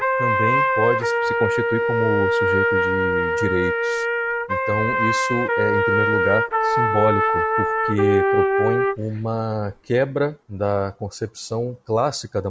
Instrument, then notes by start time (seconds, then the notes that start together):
trumpet
0.00 C5
1.01 A#4
4.49 C5
5.48 A#4
6.51 A4
7.97 G4